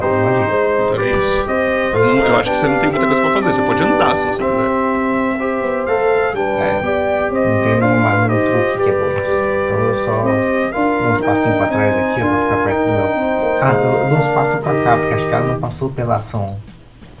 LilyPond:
<<
  \new Staff \with { instrumentName = "trumpet" } { \time 4/4 \tempo 4 = 123 c''2 d''4 dis''4 | f''4 g''8 f''8 e''4 d''4~ | d''4 e''2. | f''4 g''2 dis''4 |
f''4 dis''4 d''2~ | d''4 dis''4 f''4 g''4 | gis''2 g''2 | f''2 dis''2 | }
  \new Staff \with { instrumentName = "horn" } { \time 4/4 g'4 c''4 b'4 c''4~ | c''4 g'2.~ | g'2. c''4~ | c''4 b'4 d''4 c''4~ |
c''8 b'8 c''4 b'2~ | b'4 c''4 ais'2 | c''4 ais'2 c''4~ | c''4 ais'2. | }
  \new Staff \with { instrumentName = "trombone" } { \time 4/4 dis'2 g'2 | f'8 dis'8 d'4 c'4 d'4~ | d'4 c'2 g'4 | a'4 d'4 g'2 |
f'4 g'2.~ | g'2 f'4 dis'4~ | dis'4 f'4 dis'2~ | dis'4 d'4 g'2 | }
  \new Staff \with { instrumentName = "tuba" } { \time 4/4 c'4 gis4 g4 c'4 | a4 b4 c'2 | b4 c'2~ c'8 b8 | a4 g4 b4 c'4 |
d'4 dis'8 f'8 g'4 g4~ | g4 c'4 d'4 dis'8 d'8 | c'4 d'4 dis'8 d'8 c'8 ais8 | gis4 ais4 dis2 | }
>>